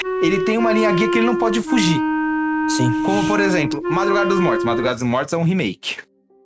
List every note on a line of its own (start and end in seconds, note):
0.00 0.55 F#4
0.57 1.63 F4
1.63 3.81 D#4
3.81 4.90 F4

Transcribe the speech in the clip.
ele tem uma linha guia que ele não pode fugir. Sim. Como, por exemplo, Madrugada dos Mortos. Madrugada dos Mortos é um remake.